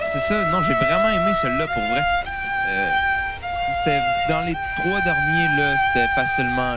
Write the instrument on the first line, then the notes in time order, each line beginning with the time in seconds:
violin
0.00 E5
1.67 F5
2.25 G5
3.42 F5
4.52 G5